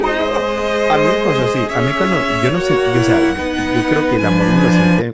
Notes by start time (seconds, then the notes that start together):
0.00 G#3 G#4 C5 D#5
1.68 C#4 C#5 E5
2.52 A#3 F#4 F#5
2.93 E4
3.36 B3 D#4 B4
4.18 F3 D4 G#5